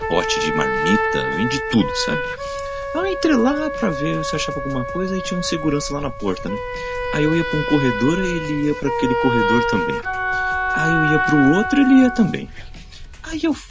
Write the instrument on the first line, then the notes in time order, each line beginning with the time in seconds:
oboe
0.00 A4
1.79 B4
2.37 C#5
6.47 B4
8.84 A#4
10.03 F#4